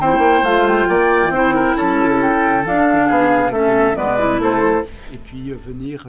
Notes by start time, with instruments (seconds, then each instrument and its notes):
0.00 bassoon C4, clarinet E4, oboe C5, flute G5
0.18 bassoon A#3
0.43 bassoon A3, clarinet F4, flute F5
0.67 flute G5
0.88 bassoon A#3, oboe D5
1.29 bassoon C4, clarinet E4, oboe C5
1.54 oboe A#4
1.76 bassoon C#4, oboe A4, flute A5
2.21 flute G5
2.63 clarinet D4, bassoon D4, flute F5
3.07 bassoon B3, oboe G#4
3.50 bassoon A3, clarinet C#4, oboe A4, flute E5
3.95 bassoon G#3, clarinet B3, oboe B4, flute D5
4.18 clarinet E4
4.38 bassoon A3, oboe A4, flute C5